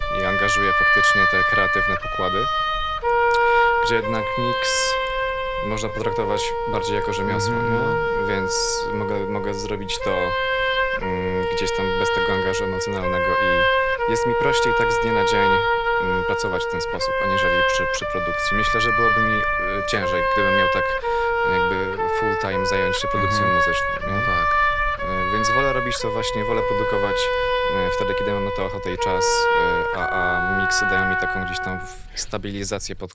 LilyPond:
\new Staff \with { instrumentName = "oboe" } { \time 4/4 \tempo 4 = 60 d''2 dis''4 ais'4 | c''2 ais'2~ | ais'2 c''4 ais'4~ | ais'4 c''4 ais'2~ |
ais'4 c''4 d''2 | c''4 ais'4 a'8 b'8 cis''4 | d''4 cis''4 b'2~ | b'4 ais'4 fis'2 | }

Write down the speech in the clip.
i angażuje faktycznie te kreatywne pokłady, gdzie jednak miks można potraktować bardziej jako rzemiosło, nie? Więc mogę, mogę zrobić to mm, gdzieś tam bez tego angażu emocjonalnego i jest mi prościej tak z dnia na dzień mm, pracować w ten sposób, aniżeli przy, przy produkcji. Myślę, że byłoby mi y, ciężej, gdybym miał tak jakby full time zająć się produkcją muzyczną, nie? No tak. Y, Więc wolę robić to właśnie, wolę produkować y, wtedy, kiedy mam na to ochotę i czas, a, a miksy dają mi taką gdzieś tam stabilizację pod